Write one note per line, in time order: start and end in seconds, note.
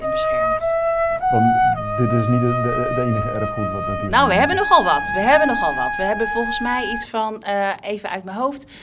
0.00 0.59 D#5
0.60 1.18 E5
1.20 1.75 F#5
1.75 4.10 D#5
4.12 7.05 G#5